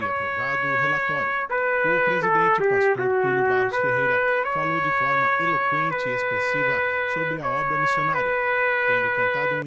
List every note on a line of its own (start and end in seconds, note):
0.00 1.48 C#5
1.49 2.22 B4
2.22 2.59 A4
2.60 2.97 G4
2.98 3.71 F#4
3.71 4.44 B4
4.44 5.90 C#5
5.90 7.38 B4
7.42 8.14 C#5
8.14 9.62 B4